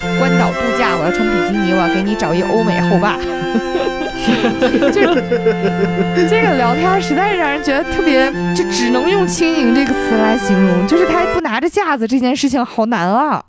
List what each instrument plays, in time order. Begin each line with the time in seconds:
0.00 cello F3, viola A4, violin C5 F5
0.51 cello C4, viola G4, violin E5
1.01 cello D4, viola F4, violin F5
1.26 violin B4
1.51 cello C4, viola E4, violin C5 G5
1.79 cello A#3
2.04 cello A3, viola F4, violin A5
2.32 cello G3
2.55 cello F3
3.06 cello C4, violin G5
4.10 cello C3, viola E4
5.12 cello F3, viola A4, violin F5
7.31 cello F4
7.81 cello C4, viola E4, violin G5
8.32 cello F3, viola F4, violin A5
8.59 cello G3
8.81 cello A3
9.09 cello F3
9.37 cello C4, viola E4, violin G5
9.86 cello B3, viola D4, violin G4
10.37 cello G3, viola G4, violin B4
10.89 cello A3, violin C5 E5
11.18 violin B4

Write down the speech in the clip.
关岛度假，我要穿比基尼，我要给你找一欧美后爸。就是这个聊天实在是让人觉得特别，就只能用轻盈这个词来形容，就是他不拿着架子这件事情好难啊。